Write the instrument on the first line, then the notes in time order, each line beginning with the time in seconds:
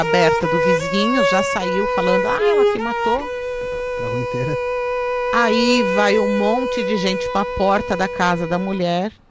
violin
0.01 A#4
0.42 B4
0.79 C#5
1.60 B4
2.39 G#4
2.79 A#4
3.20 B4